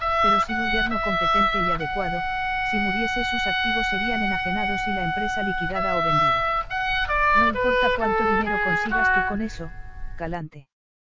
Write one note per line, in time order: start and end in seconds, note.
0.00 0.44 E5
0.48 0.89 F#5
0.89 1.78 E5
1.79 5.74 F#5
5.74 6.63 E5
6.70 7.08 F#5
7.08 7.53 D5
7.54 7.98 B4
8.00 8.44 A4
8.44 8.89 G#4
8.90 9.34 F#4